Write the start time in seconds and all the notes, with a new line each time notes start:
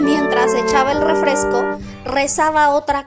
0.00 F#3 A3 A4 D5
0.46 C5
0.90 G3 D4 G4 A#4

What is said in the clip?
mientras echaba el refresco rezaba otra